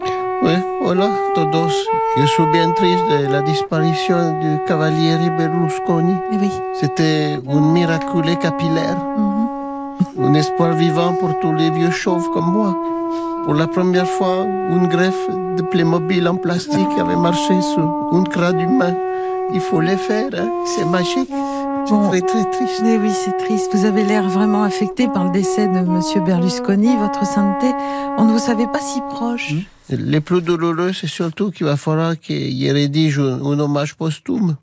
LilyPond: \new Staff \with { instrumentName = "saxophone" } { \time 4/4 \tempo 4 = 65 fis'4 g'4 a'4. g'8 | fis'1 | cis'2. fis'4~ | fis'4 e'2 fis'4~ |
fis'2 d'2 | fis'2 f'4 cis'4 | fis'2. cis'8 fis'8 | dis'8 b8 cis'2. | }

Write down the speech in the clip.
Oui, voilà, todos. Je suis bien triste de la disparition du cavaliere Berlusconi. Eh oui. C'était un miraculé capillaire, Mhm. un espoir vivant pour tous les vieux chauves comme moi. Pour la première fois, une greffe de Playmobil en plastique avait marché sur un crâne humain. Il faut les faire, hein, c'est magique. C'est très très triste. Mais oui, c'est triste. Vous avez l'air vraiment affecté par le décès de Monsieur Berlusconi, votre sainteté. On ne vous savait pas si proche. Le plus douloureux, c'est surtout qu'il va falloir qu'il rédige un, un hommage posthume.